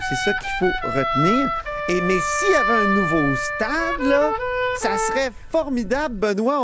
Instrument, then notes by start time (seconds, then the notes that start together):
oboe
0.00 F#5
0.43 G5
0.62 F#5
0.81 E5
1.65 D5
3.77 C#5
3.98 B4
4.20 A4
4.38 B4
4.81 A4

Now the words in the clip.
C'est ça qu'il faut retenir. Et mais s'il y avait un nouveau stade, ça serait formidable, Benoît.